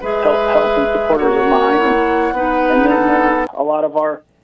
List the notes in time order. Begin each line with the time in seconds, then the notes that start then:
0.00 G#3 G#4 B4 E5
1.15 A#3 F#4 C#5 F#5
1.76 E4
2.32 B3 D#4 B4
2.89 A4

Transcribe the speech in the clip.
help, help and supporters of mine, and and then uh, a lot of our